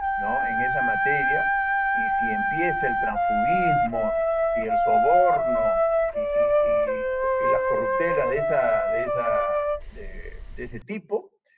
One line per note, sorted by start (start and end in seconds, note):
0.00 3.14 G5
3.14 3.88 F5
3.91 4.65 E5
4.67 5.37 F5
5.37 6.11 E5
6.13 6.87 D5
6.87 8.34 C5
8.34 9.06 E5
9.06 9.80 D5